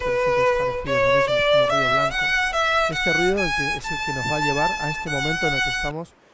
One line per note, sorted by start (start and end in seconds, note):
0.00 0.85 B4
0.86 1.27 C#5
1.27 1.69 D5
1.69 2.10 E5
2.10 2.52 F#5
2.52 2.92 E5
2.92 3.34 F#5
3.37 3.79 G#5
3.83 5.06 A5
5.06 5.90 F#5